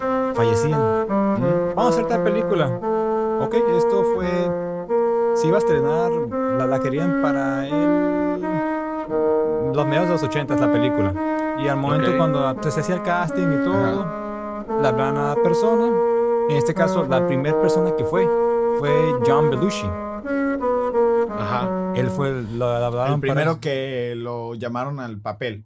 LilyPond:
\new Staff \with { instrumentName = "bassoon" } { \time 4/4 \tempo 4 = 86 c'8 ais8 a8 g8 f8 e8 f4 | a4 ais4 f4 ais4~ | ais4 c'4 cis'4 d'4 | dis'4 dis4 dis'4 d'4 |
dis'4 c'4 gis4 cis'4 | gis4 a4 ais2 | fis8 f8 dis4 ais4 b8 ais8 | gis4 cis'8 b8 ais8 gis8 fis4 | }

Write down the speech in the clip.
fallecían. ¿Mm? Vamos a hacer tal película. Ok, esto fue. Se iba a estrenar. La, la querían para el. Los mediados de los 80 la película. Y al momento Ok. cuando se hacía el casting y todo, la hablaban a la persona. En este caso, la primera persona que fue fue John Belushi. Aja. Él fue. Lo El para- primero que lo llamaron al papel.